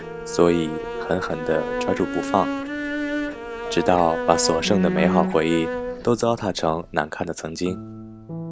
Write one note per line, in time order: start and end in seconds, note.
0.00 1.31 A#3
1.31 1.97 B3
1.99 2.66 C#4
2.66 3.32 D4
3.32 3.98 A#3
3.99 4.64 B3
4.64 5.30 F#3
5.33 6.00 B3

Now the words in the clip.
所以狠狠地抓住不放，直到把所剩的美好回忆都糟蹋成难看的曾经。